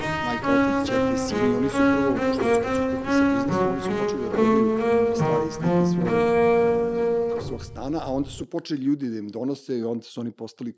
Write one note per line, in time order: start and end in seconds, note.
0.00 0.42 D#4
0.42 0.86 C#4
0.86 1.30 C4
1.30 1.72 G#3
1.72 2.15 C#4
2.17 2.38 C4
2.41 2.62 A#3
2.62 3.05 C4
3.05 3.48 C#4
3.49 3.88 F#3
3.88 4.32 G#3
4.37 4.78 A3
4.78 5.19 A#3
5.19 5.63 D#3
5.63 6.07 F3
6.07 7.38 A#3